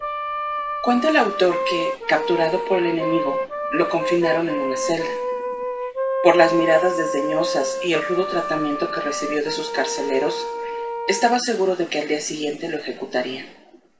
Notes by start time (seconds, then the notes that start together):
0.00 D5
1.47 C5
1.99 A#4
2.98 C5
3.48 D5
3.96 C5
4.18 B4
4.46 C5
4.96 B4
5.93 C5
7.91 D5
9.43 A#4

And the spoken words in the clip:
Cuenta el autor que, capturado por el enemigo, lo confinaron en una celda. Por las miradas desdeñosas y el rudo tratamiento que recibió de sus carceleros, estaba seguro de que al día siguiente lo ejecutarían.